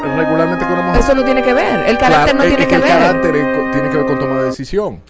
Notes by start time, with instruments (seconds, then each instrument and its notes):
0.00 tuba C4, trombone D#4, horn D#5, trumpet G#5
0.59 trombone F4
1.14 tuba B3, trombone G4, trumpet G5
1.20 horn D5
2.28 tuba C4, horn C5, trumpet D#5